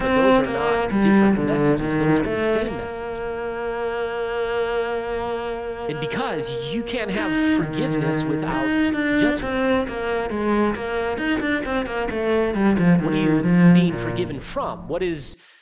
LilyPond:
\new Staff \with { instrumentName = "cello" } { \time 4/4 \tempo 4 = 134 c'4 ais4 g4 d4 | dis4 a4 ais2~ | ais1~ | ais1 |
dis'4 dis2 dis'4 | d'4 c'4 ais4 gis4 | ais4 dis'8 d'8 c'8 ais8 a4 | g8 f8 dis4 f4 ais,4 | }